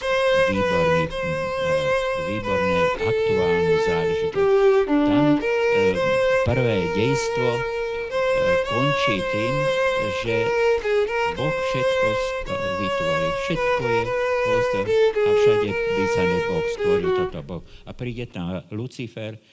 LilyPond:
\new Staff \with { instrumentName = "violin" } { \time 4/4 \tempo 4 = 111 c''4 b'4 c''2~ | c''8 b'4 a'2~ a'8 | g'4 d'4 ais'4 c''4 | ais'2. c''4 |
cis''4 c''2 ais'4 | gis'8 ais'8 c''2 cis''4~ | cis''4 b'8 ais'8 b'4. a'8 | gis'4 ais'2 gis'8 fis'8 | }